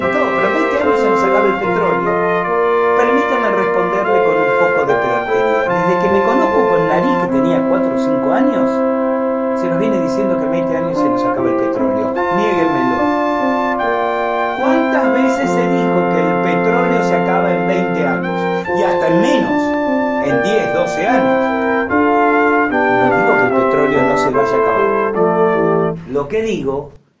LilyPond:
<<
  \new Staff \with { instrumentName = "trumpet" } { \time 4/4 \tempo 4 = 74 e''4 f''4. dis''8 d''4~ | d''4 f''4 g''4 a''4~ | a''4 g''2.~ | g''2. a''4~ |
a''4 g''4. f''4.~ | f''2~ f''8 g''8 a''4~ | a''4 g''2 f''4 | g''8 f''8 e''4 c''4 d''4 | }
  \new Staff \with { instrumentName = "horn" } { \time 4/4 c''2 ais'8 a'8 ais'4~ | ais'4 c''4 d''8 c''4.~ | c''1~ | c''1 |
d''2 c''4 a'4~ | a'2~ a'8 ais'8 c''4 | d''2 c''8 ais'8 a'4 | g'2 a'4. g'8 | }
  \new Staff \with { instrumentName = "trombone" } { \time 4/4 g'4 c'4 f'2~ | f'2~ f'8 e'8 f'4~ | f'4 e'2.~ | e'4. f'8 g'8 e'8 f'4~ |
f'2 e'4 c'4~ | c'2. f'4~ | f'2 e'4 f'4 | d'4 c'8 d'8 e'4 a4 | }
  \new Staff \with { instrumentName = "tuba" } { \time 4/4 c'8 ais8 a8 g8 f4 ais4~ | ais4 a4 ais8 a8 f8 g8 | a8 f8 c'2.~ | c'4. d'8 e'8 c'8 f'8 e'8 |
d'8 c'8 ais4 c'4 f4~ | f2. f'8 e'8 | d'8 c'8 ais4 c'4 d'4 | b4 c'8 b8 a8 g8 f8 e8 | }
>>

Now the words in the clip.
Gustavo, pero en 20 años se nos acaba el petróleo, permítame responderle con un poco de pedantería. Desde que me conozco con nariz que tenía 4 o 5 años, se nos viene diciendo que en 20 años se nos acaba el petróleo. Niéguenmelo. ¿Cuántas veces se dijo que el petróleo se acaba en 20 años? Y hasta en menos, en 10, 12 años. No digo que el petróleo no se vaya a acabar. Lo que digo